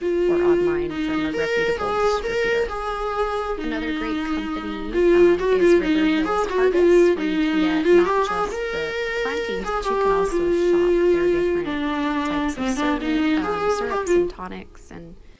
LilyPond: \new Staff \with { instrumentName = "viola" } { \time 4/4 \tempo 4 = 134 f'2 dis'4 ais'4 | gis'4 ais'4 gis'2 | dis'2. f'4 | fis'8 f'8 dis'4 gis'8 fis'8 f'4 |
dis'4. f'8 g'8 gis'8 ais'4~ | ais'4. gis'8 g'4 f'4~ | f'2 d'2 | c'8 d'8 dis'4 gis'4 g'8 f'8 | }